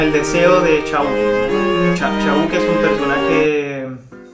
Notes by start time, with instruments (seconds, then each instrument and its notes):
0.00 cello D#3, viola D#4, violin G4 A#4
0.98 cello G#3, violin G#4 C5
1.48 cello G3, viola F4, violin C#5
1.73 cello F3
1.98 cello G3, viola D#4, violin A#4 D#5
2.49 cello G#3, violin G#4 C5
2.96 cello A#3, viola C#4, violin C#5
3.18 violin G4